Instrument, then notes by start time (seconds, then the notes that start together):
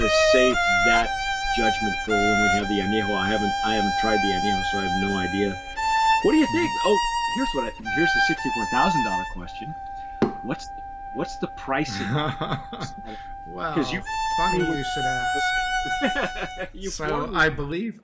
violin
0.00 D#5
0.53 F5
1.03 G5
2.09 F5
2.62 G5
5.76 A5
6.22 A#5
7.84 G5
8.37 A5
9.39 G5
14.06 A5
14.59 F#5